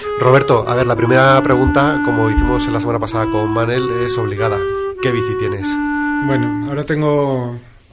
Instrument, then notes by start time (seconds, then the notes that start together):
clarinet
0.00 G#4
0.62 F#4
0.92 E4
1.24 D4
3.08 E4
3.71 F#4
4.33 G4
4.94 F#4
5.57 D4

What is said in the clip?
Roberto, a ver, la primera pregunta, como hicimos la semana pasada con Manel, es obligada. ¿Qué bici tienes? Bueno, ahora tengo